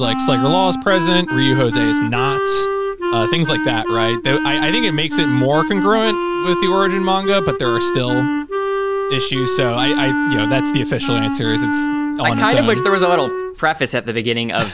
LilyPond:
\new Staff \with { instrumentName = "clarinet" } { \time 4/4 \tempo 4 = 142 c'2 e'4 dis'4 | d'4 g'2 f'4 | dis'4 f'4 dis'2 | d'4 dis'8 d'8 c'16 f'4.~ f'16~ |
f'4 g'4 f'4 d'4 | g'2 fis'4 d'4~ | d'2 cis'4 d'4~ | d'4 cis'4 fis'2 | }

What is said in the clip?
like Slayer Law is present, Ryu Jose is not, uh, things like that, right? They, I, I think it makes it more congruent with the origin manga, but there are still issues. So I, I, you know, that's the official answer. Is it's I kind of wish there was a little preface at the beginning of